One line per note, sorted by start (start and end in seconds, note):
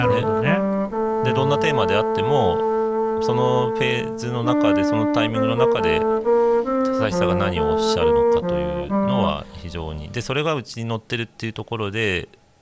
0.00 0.21 B3
0.21 0.43 A3
0.44 0.88 G3
0.90 4.42 A3
4.42 5.31 D4
5.33 5.55 C4
5.55 5.76 A#3
5.76 6.21 A3
6.23 6.63 A#3
6.63 7.08 C4
7.10 7.54 F3
7.54 7.98 A3
7.98 8.40 A#3
8.40 8.85 F3
8.89 9.33 G3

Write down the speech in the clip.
なるほどね。でどんなテーマであっても、そのフェーズの中でそのタイミングの中で佐々木さんが何をおっしゃるのかというのは非常にでそれがうちに載ってるっていうところで